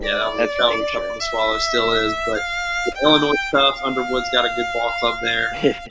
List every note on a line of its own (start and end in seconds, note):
0.03 1.20 D5
1.20 2.35 E5
2.35 2.94 F5
2.94 3.53 G5
3.54 5.87 F5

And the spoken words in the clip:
Yeah, that was, That's that for was tough one to swallow. Still is, but Illinois is tough. Underwood's got a good ball club there. Uh,